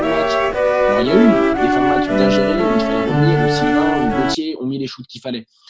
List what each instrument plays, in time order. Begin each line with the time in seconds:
0.00 double bass A#3, cello G4, violin C#5, flute E5
0.52 double bass B3, cello F#4, violin B4, flute D5
1.04 double bass C#4, cello E4, violin A4, flute E5
1.30 violin G4
1.53 cello D4, double bass D4, violin F#4, flute F#5
2.06 double bass G3, violin B4, flute E5
2.57 double bass A3, cello C#4, violin A4
3.08 double bass D3, cello D4, flute F#5
3.62 double bass D4
4.10 double bass C#4, cello E4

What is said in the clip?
de match, alors il y a eu des fins de match bien gérées où il fallait revenir, où Sylvain ou Gauthier ont mis les shoots qu'il fallait.